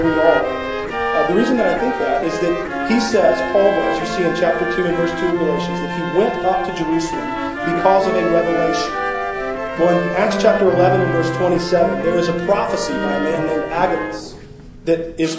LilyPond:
<<
  \new Staff \with { instrumentName = "flute" } { \time 4/4 \tempo 4 = 135 dis''2 g''4 gis''4 | g''8 f''8 dis''4 f''8 g''8 gis''4 | g''4 f''8 g''2~ g''8 | a''2~ a''8 g''8 a''4~ |
a''4 f''4 e''4 f''4 | g''8 f''8 e''4 d''2 | c''1 | d''4 dis''4 d''4 c''4 | }
  \new Staff \with { instrumentName = "oboe" } { \time 4/4 ais'4 c''4 d''4 dis''8 f''8 | ais'4 c''4 gis'8 ais'8 c''4~ | c''2 d''4 c''4~ | c''1 |
e''4 d''4 cis''4 d''4~ | d''4. c''4. b'4 | g'2 a'8 ais'8 c''4 | ais'2. gis'4 | }
  \new Staff \with { instrumentName = "cello" } { \time 4/4 g'4. gis'8 ais'4 dis'8 f'8 | g'4 gis'8 g'8 f'2 | e'4 f'2 e'4 | f'1 |
e'4 f'8 g'8 a'2 | g'4. a'16 ais'16 a'4 g'8 f'8 | e'2 f'2~ | f'4 dis'8 f'8 g'4 dis'4 | }
  \new Staff \with { instrumentName = "double bass" } { \time 4/4 dis'8 d'8 c'4 ais4 c'8 d'8 | dis'4 gis4 cis'4 c'4~ | c'8 ais8 a4 ais4 c'4 | f2 f'4. e'8 |
d'8 cis'8 d'4 a4 d'4 | b4 c'4 f4 g4 | c2 f8 g8 a8 f8 | ais8 gis8 g4 dis4 gis4 | }
>>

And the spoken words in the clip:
we are Uh, the reason that I think that is that he says, Paul does, you see in chapter 2 and verse 2 of Galatians, that he went up to Jerusalem because of a revelation. Well, in Acts chapter 11 and verse 27, there is a prophecy by a man named Agabus that is